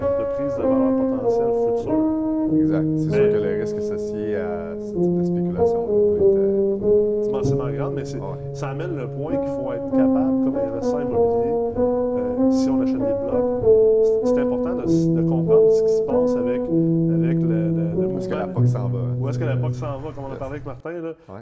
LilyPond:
\new Staff \with { instrumentName = "tuba" } { \time 4/4 \tempo 4 = 97 cis'4 c'4 ais4 dis'4 | dis4 gis2. | f4 ais8 gis8 g4 gis4 | cis2. cis'4 |
c'4 cis'8 b8 ais4 b4 | c'4 cis'8 b8 a4 b4 | e4 a4 b4 e4~ | e4 fis4 b,2 | }